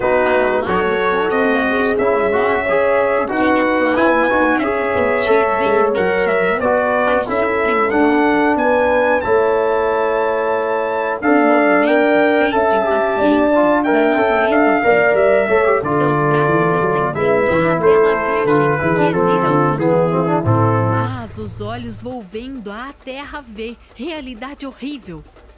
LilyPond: <<
  \new Staff \with { instrumentName = "trumpet" } { \time 4/4 \tempo 4 = 91 b'4 cis''4 dis''4 e''4~ | e''4 fis''4 gis''4 e''4~ | e''4 fis''8 e''8 d''4 e''4 | fis''4 gis''4 a''2~ |
a''4 f''4 g''4 a''4~ | a''4 g''4 f''4 e''4 | d''2 e''4 c''4 | b'4 a'4 gis'4 a'4 | }
  \new Staff \with { instrumentName = "horn" } { \time 4/4 fis'4 a'4. gis'4. | cis''4 b'2 cis''4~ | cis''2 b'4 a'4~ | a'4 b'4 cis''2~ |
cis''4 d''2 e''4 | d''4 e''4. d''4 cis''8 | a'2 b'4 a'4~ | a'8 gis'8 a'8 f'8 e'2 | }
  \new Staff \with { instrumentName = "trombone" } { \time 4/4 dis'4 fis'2 e'8 fis'8 | gis'4 fis'4 e'8 fis'8 gis'4 | a'4 ais'4 fis'4 e'4 | d'2 e'2~ |
e'4 a'4 ais'4 a'8 g'8~ | g'8 f'8 ais'8 a'4 ais'4 a'16 g'16 | f'2 e'2 | f'8 e'16 d'16 c'4 b8 c'16 d'16 c'4 | }
  \new Staff \with { instrumentName = "tuba" } { \time 4/4 b4 fis4 c'4 cis'4~ | cis'4 dis'4 e'8 dis'8 cis'8 b8 | a8 gis8 fis4 b4 cis'4 | d'4 b4 a2~ |
a4 d'2 cis'4 | d'4. cis'8 d'8 ais8 g8 a8 | d4 e8 fis8 gis8 e8 a4 | d8 e8 f8 d8 e4 a,4 | }
>>